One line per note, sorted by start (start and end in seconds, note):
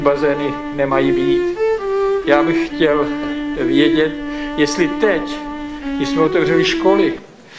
0.00 0.89 D4
0.90 1.56 F4
1.56 1.77 A4
1.77 2.22 G4
2.24 2.69 E4
2.69 3.58 D4
3.58 4.02 E4
4.02 5.81 D4
5.81 6.25 C#4
6.25 6.70 F#4
6.70 7.15 E4